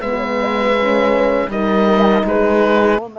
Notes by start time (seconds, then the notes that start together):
0.00 G#3 B3 B4 E5
0.76 C#4
1.47 G3 D#4 A#4 D#5
2.24 G#3 G#4 B4